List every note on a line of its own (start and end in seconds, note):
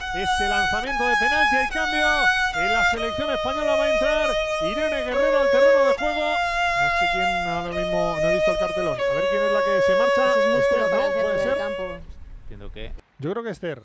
0.00 0.86 F#5
0.86 1.70 G#5
1.70 2.53 F#5
2.53 2.96 F5
2.96 5.10 D#5
5.12 5.97 C#5
5.97 7.69 F5
7.71 8.98 D#5
8.98 11.98 C#5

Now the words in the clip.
Ese lanzamiento de penalti. Hay cambio. En la selección española va a entrar Irene Guerrero al terreno de juego. No sé quién ahora mismo, no he visto el cartelón. A ver quién es la que se marcha. Ese es músculo Esther, para ¿no? el centro ¿Puede del ser? campo. Entiendo que Yo creo que Esther.